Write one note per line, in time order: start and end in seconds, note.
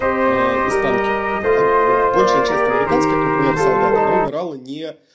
0.00 0.68 C4
0.00 1.43 G4
0.00 0.69 C5
0.00 2.13 D#5
0.68 1.40 G3
0.68 1.40 A#4
1.42 2.12 A3
1.42 2.50 F4
1.42 2.47 C5
2.12 2.84 A#3
2.12 2.86 D5
2.47 2.68 G4
2.47 3.54 A#4
2.69 2.86 G#4
2.85 3.57 D#3
2.85 3.56 G4
2.85 4.28 C5
3.55 4.28 G3
3.55 3.92 F4
3.55 4.26 A4
3.94 4.28 D#4